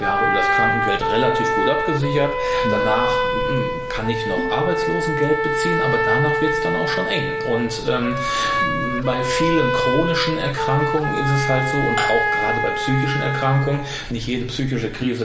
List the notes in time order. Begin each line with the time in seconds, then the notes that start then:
0.00 G4
1.00 A4
2.01 B4
4.02 A4
8.02 C#5
9.03 B4
10.55 A4
11.01 G#4